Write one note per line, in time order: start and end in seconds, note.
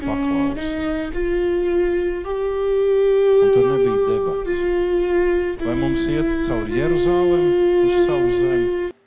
0.00 0.55 C#4
0.55 1.11 D#4
1.13 2.24 F4
2.24 4.45 G4
4.45 5.56 F4
5.59 6.69 E4
6.69 8.91 F4